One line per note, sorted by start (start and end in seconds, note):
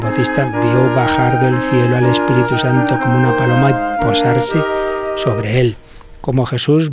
0.00 0.50 C4
0.00 0.52 D#4
0.00 0.50 G#4
0.00 1.01 G#5
0.51 1.00 D4
0.51 1.00 F4
0.51 1.51 A#4
1.00 1.49 D#4
1.00 1.99 D#4
1.00 1.49 G5
1.49 1.98 C4
1.49 2.00 C5
1.49 2.48 G#5
2.00 2.50 D4
2.00 2.48 F4
2.00 2.99 A#4
2.48 3.96 D#4
2.48 2.74 D#4
2.48 3.47 G5
2.74 2.97 D4
2.97 3.22 C4
2.97 3.98 C5
3.24 3.48 A#3
3.47 3.97 G#3
3.47 4.46 F5
3.96 4.47 A#3
3.96 4.45 D4
3.96 5.46 A#4
4.46 5.49 D#3
4.46 5.45 G4
4.46 5.47 D#5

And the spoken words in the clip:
Bautista, vio bajar del cielo al Espíritu Santo como una paloma y posarse sobre él, como Jesús